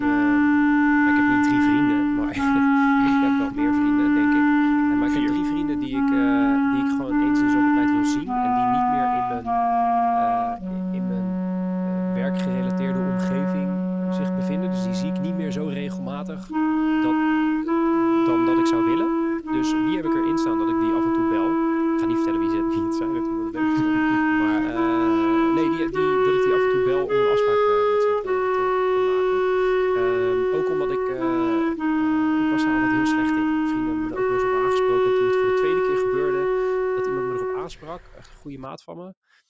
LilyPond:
\new Staff \with { instrumentName = "clarinet" } { \time 4/4 \tempo 4 = 51 d'2 cis'4 d'4~ | d'4 cis'4 d'4 b4 | ais4 fis2.~ | fis2 dis'4 e'4~ |
e'8 dis'8 e'2. | dis'4 e'4 fis'4 gis'4 | fis'2~ fis'8 e'8 dis'4~ | dis'4 fis'2. | }